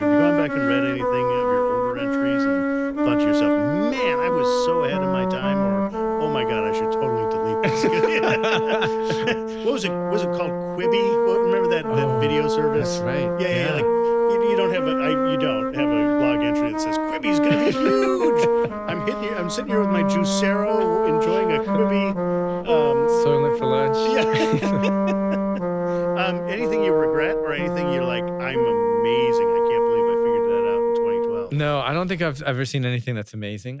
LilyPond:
\new Staff \with { instrumentName = "bassoon" } { \time 4/4 \tempo 4 = 61 d'8 cis'8 b4 cis'4 d'4 | b4 fis8 g8 a2~ | a2 f4 ais4 | a4 f4 ais4 c'4 |
d'4 dis'8 d'8 c'8 ais8 gis4 | g4 a4 g8 f8 ais4 | a4 g4 f4 dis4 | f4 ais2. | }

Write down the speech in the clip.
Have you gone back and read anything of your older entries and thought to yourself, man, I was so ahead of my time, or oh my God, I should totally delete this? what was it? Was it called Quibi? What, remember that, that Oh, video service? that's right. Yeah, yeah, yeah. Yeah. Like you, you don't have a I, you don't have a blog entry that says Quibi's going to be huge. I'm hitting. I'm sitting here with my Juicero, enjoying a Quibi. Um, Soylent for lunch. yeah. um, anything you regret or anything you're like, I'm amazing. I can't believe I figured that out in 2012. No, I don't think I've ever seen anything that's amazing.